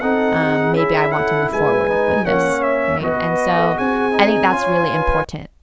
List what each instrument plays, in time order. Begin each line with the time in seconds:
0.00 tuba C4, trombone D#4, horn A4, trumpet F#5
0.40 horn G#4
0.72 tuba C#4, trombone E4, trumpet E5
1.11 horn A4, trumpet F#5
1.51 tuba G#3, horn B4, trumpet G#5
1.89 trombone D#4
2.23 tuba A#3, trombone C#4, horn C#5, trumpet F#5
2.62 trumpet E5
3.02 tuba B3, trombone F#4, horn B4, trumpet D#5
3.55 horn A4
3.75 tuba C4, horn G#4, trumpet G#5
4.11 trombone D#4
4.49 tuba C#4, trombone F4, horn C#5
4.89 horn B4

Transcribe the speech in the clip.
Um, maybe I want to move forward with this, right? Right. And so I think that's really important.